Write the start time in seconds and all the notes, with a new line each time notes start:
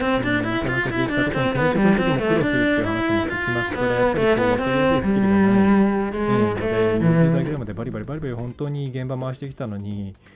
0.00 C4
0.23 D4
0.43 E4
0.67 F4
0.90 E4
1.09 D4
1.33 C4
1.55 B3
1.75 G3
1.98 C4
2.19 A3
2.41 D4
2.84 E4
3.28 F4
3.75 B3
4.16 A3
4.37 B3
4.58 C4
5.03 G3
6.12 G#3
6.60 A3
7.00 E3